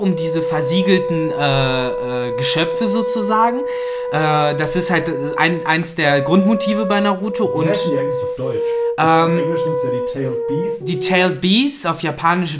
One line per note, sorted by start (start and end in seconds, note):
0.00 5.99 B4
5.99 7.19 C#5
7.20 8.40 B4
8.41 8.97 A#4
8.97 10.17 B4
10.20 10.80 A#4
10.80 11.40 F#4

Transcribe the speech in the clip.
um diese versiegelten äh, Geschöpfe sozusagen. Das ist halt ein, eins der Grundmotive bei Naruto. Wie heißen Und die eigentlich auf Deutsch? Ähm, auf Englisch sind es ja die Tailed Beasts. die Tailed Beasts, auf Japanisch